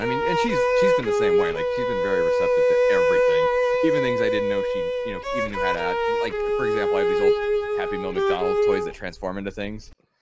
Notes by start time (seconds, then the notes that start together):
0.00 A#4
0.49 B4
1.04 G#4
1.55 B4
5.23 C#5
5.53 B4
5.77 A#4
6.30 G#4
8.13 G4
8.39 G#4